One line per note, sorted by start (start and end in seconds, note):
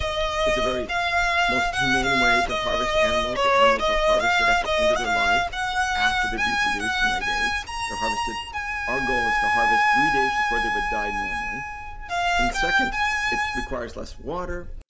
0.00 0.86 D#5
0.88 1.72 F5
1.72 2.03 F#5
2.03 2.46 F5
2.49 3.35 D#5
3.35 3.78 C#5
3.79 4.20 D#5
4.20 4.63 F5
4.65 4.95 D#5
4.95 5.04 F#5
5.04 5.48 F5
5.52 6.37 F#5
6.37 6.79 G#5
6.79 7.20 F#5
7.20 7.63 G#5
7.66 8.53 A#5
8.53 12.08 G#5
12.08 12.52 F5
12.54 12.91 G5
12.91 13.78 G#5